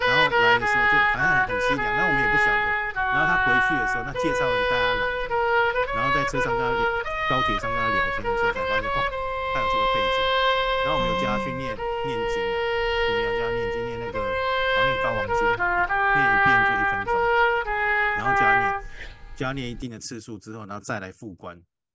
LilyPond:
\new Staff \with { instrumentName = "oboe" } { \time 4/4 \tempo 4 = 102 b'8 ais'8 gis'4 fis'8 b'8 gis'4~ | gis'4 fis'2 b'4~ | b'4 ais'8. b'16 cis''8. b'16 ais'4 | dis''4 cis''4 ais'8 c''8 cis''8 c''8~ |
c''1 | ais'1 | c''2 ais'8 f'8 g'4~ | g'4 ais'4 gis'4 g'4 | }